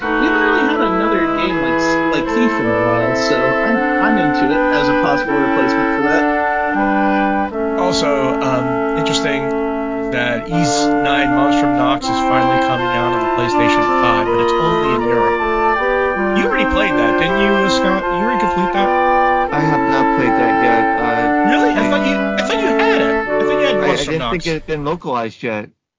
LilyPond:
<<
  \new Staff \with { instrumentName = "flute" } { \time 4/4 \tempo 4 = 80 b'2. c''8 d''8 | e''4 fis''4 g''2 | fis''4 g''4 e''2~ | e''2 f''2 |
g''4 a''2 b''8. c'''16 | ais''8 a''8 g''2. | a''4 g''4 a''4 g''4 | fis''4 e''2 d''4 | }
  \new Staff \with { instrumentName = "oboe" } { \time 4/4 fis'4 e'4 gis'4 a'4~ | a'2 b'4 a'4~ | a'4 b'4 a'2~ | a'1 |
c''2 d''4 dis''4 | d''2 c''2~ | c''4 d''4 a'2~ | a'4 b'4 a'2 | }
  \new Staff \with { instrumentName = "clarinet" } { \time 4/4 dis'4 e'2.~ | e'4 d'2 e'4 | d'2 cis'2~ | cis'2 d'2 |
e'4 f'2.~ | f'4 g'8 f'8 dis'8 f'8 g'8 e'8 | f'2 e'2 | d'4. cis'16 b16 cis'4 fis'4 | }
  \new Staff \with { instrumentName = "bassoon" } { \time 4/4 a4. gis8 e4 a8 b8 | c'2 b4 cis'4 | d'4 g4 a2~ | a2 d4 d'4 |
c'4 f'8 e'8 d'8 c'8 ais8 a8 | ais8 a8 b8 g8 c'8 d'8 e'8 c'8 | f'4 b4 cis'2 | d'4 g4 a4 d4 | }
>>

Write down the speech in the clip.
we haven't really had another game like like Thief in a while, so I'm I'm into it as a possible replacement for that. Yeah. Also, um, interesting is that Ys 9 Monstrum from Nox is finally coming out on the PlayStation 5, but it's only in Europe. You already played that, didn't you, uh, Scott? You already complete that? I have not played that yet. Uh, Really? I I- thought you I thought you had it. I thought you had Monstrum I, I didn't Nox. think it had been localized yet.